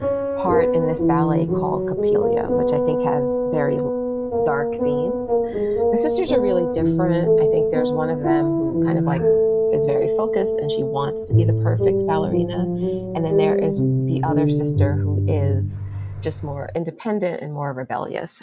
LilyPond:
\new Staff \with { instrumentName = "tuba" } { \time 4/4 \tempo 4 = 122 cis'4 b4 e4 fis4 | gis8 ais8 b2.~ | b8. ais4 b4 ais8 gis8 ais16~ | ais8. b4 e4 a4 b16~ |
b8. e'4 e4 a4~ a16~ | a2. a,4 | g4 f4 fis4 g4 | c4 d4 g,2 | }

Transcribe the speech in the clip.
part in this ballet called Coppelia, which I think has very dark themes. The sisters are really different. I think there's one of them who kind of like is very focused and she wants to be the perfect ballerina. And then there is the other sister who is just more independent and more rebellious.